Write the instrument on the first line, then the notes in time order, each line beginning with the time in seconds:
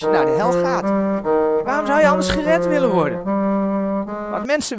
bassoon
0.01 D#3
0.41 F3
0.81 G3
1.23 D#3
1.64 G#3
2.01 F#3
2.43 F3
3.24 G3
4.05 G#3